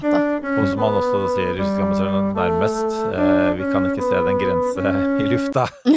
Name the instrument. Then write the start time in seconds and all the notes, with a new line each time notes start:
bassoon
0.01 D4
0.42 C#4
0.76 B3
1.57 G3
2.34 A3
3.17 D4
3.57 C#4
3.97 B3
4.74 C#4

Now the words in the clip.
dette. Og som han også sier, russiske ambassadøren nærmest, eh, vi kan ikke se den grense i lufta.